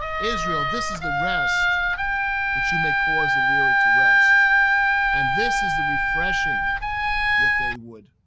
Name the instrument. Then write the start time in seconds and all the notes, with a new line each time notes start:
oboe
0.00 D#5
1.01 F5
1.97 G5
6.81 G#5